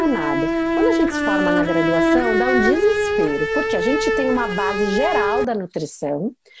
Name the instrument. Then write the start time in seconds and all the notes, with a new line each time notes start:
cello
0.00 E4
1.10 D4
1.65 E4
2.21 F#4
2.73 G#4
3.27 A4
4.36 G#4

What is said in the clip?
é nada. Quando a gente se forma na graduação, dá um desespero, porque a gente tem uma base geral da nutrição,